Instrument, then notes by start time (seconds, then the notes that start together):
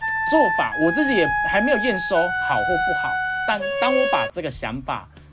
clarinet
0.00 A5
0.70 G#5
2.14 F#5
3.59 C#5